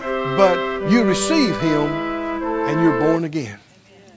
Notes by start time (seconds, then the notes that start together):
0.00 C4 G4 C5 E5
0.80 G3 B4 D5
1.58 G#3 E4 E5
2.39 A3 A4 C5